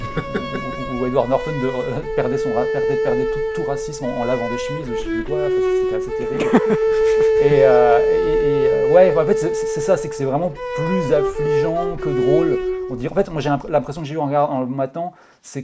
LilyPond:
\new Staff \with { instrumentName = "viola" } { \time 4/4 \tempo 4 = 148 cis''2. b'4~ | b'4 a'2.~ | a'2 b'2 | a'8 e'8 fis'2 a'4~ |
a'1~ | a'1~ | a'2 b'4. g'8 | a'4 g'8 fis'2~ fis'8 | }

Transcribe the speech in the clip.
où, Edward Norton de, euh, perdait, son, perdait, perdait tout, tout racisme en, lavant des chemises ou je sais plus quoi, enfin, c'était assez terrible. et, euh, et, euh, ouais, en fait, c'est ça, c'est que c'est vraiment plus affligeant que drôle. On dit, en fait, moi j'ai l'impression que j'ai eu en, en le matin, c'est